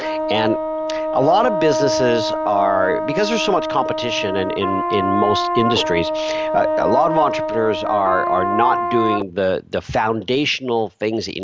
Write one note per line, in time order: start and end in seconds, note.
0.00 4.60 D#4
4.60 5.76 F4
5.77 8.05 D#4
8.05 9.20 F4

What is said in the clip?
And a lot of businesses are because there's so much competition in, in, in most industries uh, a lot of entrepreneurs are are not doing the the foundational things that you